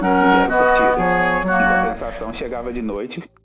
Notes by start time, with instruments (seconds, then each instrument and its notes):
0.00 bassoon F#3, clarinet C#4, oboe A#4, flute F#5
0.48 clarinet B3, bassoon B3, oboe F#4, flute D#5
0.97 bassoon F3, oboe G#4, flute C#5
1.42 bassoon F#3, clarinet A#3, oboe F#4